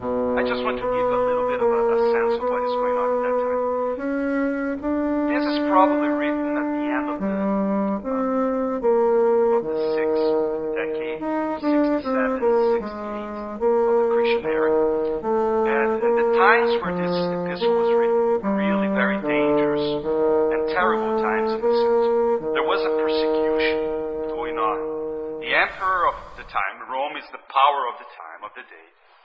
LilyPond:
\new Staff \with { instrumentName = "bassoon" } { \time 4/4 \tempo 4 = 75 b,4 b4 ais4 b4~ | b4 cis'4 d'2~ | d'4 g4 c'4 ais4 | dis2 dis'8 d'8 c'8 ais8 |
gis4 ais4 dis4 a4 | ais4 f4 ais4 g4 | d4 dis4 a4 ais4 | dis1 | }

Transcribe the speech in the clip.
I just want to give you a little bit of a, a sense of what is going on in that time. This is probably written at the end of the uh, of the sixth decade, 67, 68 of the Christian era. And, the times where this epistle was written were really very dangerous and terrible times in a sense. There was a persecution going on. The emperor of the time, Rome is the power of the time, of the day.